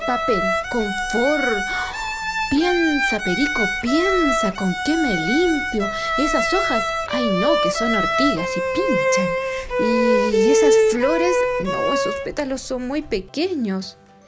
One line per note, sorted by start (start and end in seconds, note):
0.00 0.64 E5
0.64 1.92 F#5
1.92 2.57 A5
2.60 3.18 G5
3.18 3.83 F#5
3.86 4.51 E5
4.55 5.79 F#5
5.79 7.08 E5
7.09 7.73 D5
7.74 8.36 E5
8.36 9.65 C5
9.69 10.31 B4
10.31 10.95 A4
10.99 11.64 B4
11.64 12.29 C#5